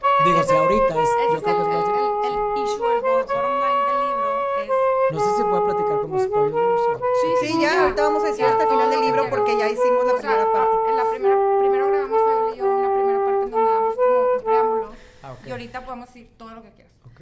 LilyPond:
\new Staff \with { instrumentName = "saxophone" } { \time 4/4 \tempo 4 = 129 cis''4 c''4 ais'4 gis'4~ | gis'2 ais'8 c''8 cis''4~ | cis''2 c''4 gis'4~ | gis'4 fis'8 gis'8 ais'4 b'4 |
e'8 fis'8 gis'4 a'2 | gis'4 b'4 a'2 | g'2 a'4 g'4~ | g'4 a'4 b'4 a'4 | }